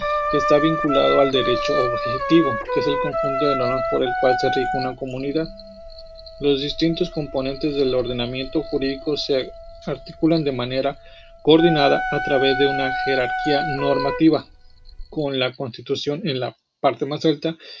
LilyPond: \new Staff \with { instrumentName = "flute" } { \time 4/4 \tempo 4 = 135 d''2 e''4 d''4~ | d''4 cis''4 b'4 e''4~ | e''4 fis''2 e''4~ | e''1~ |
e''1~ | e''1~ | e''2 fis''2~ | fis''2. b'4 | }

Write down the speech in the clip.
que está vinculado al derecho objetivo, que es el conjunto de normas por el cual se rige una comunidad. Los distintos componentes del ordenamiento jurídico se articulan de manera coordinada a través de una jerarquía normativa, con la Constitución en la parte más alta